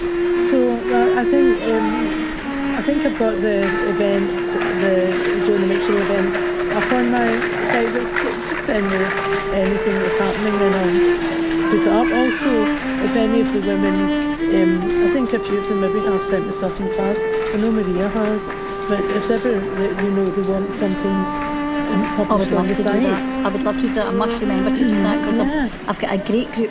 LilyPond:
\new Staff \with { instrumentName = "viola" } { \time 4/4 \tempo 4 = 75 f'4 fis'8 f'8 dis'4 cis'8 dis'8 | f'1~ | f'2. g'4 | a'4 g'8 f'8 e'4. d'8 |
c'4 d'4 e'8 f'8 g'4~ | g'4 a'4 g'2~ | g'2 d'2 | c'2 ais8 c'8 d'4 | }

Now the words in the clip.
So uh, I think um, I think I've got the event, the Joni Mitchell event, up on my site. Just send me anything that's happening and I'll put it up. Also, if any of the women, um, I think a few of them maybe have sent me stuff in the past. I know Maria has, but if ever you know they want something I would love to do that. I would love to do that. I must remember to do that because yeah. I've, I've, got a great group.